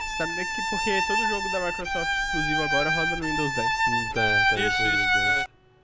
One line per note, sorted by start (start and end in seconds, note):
0.00 1.82 A5
1.84 3.21 G5
3.22 4.13 A5
4.15 4.56 G5
4.56 5.46 F#5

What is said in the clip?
Está meio que porque todo jogo da Microsoft exclusivo agora roda no Windows 10. Tá, tá Isso, isso. os 10. é.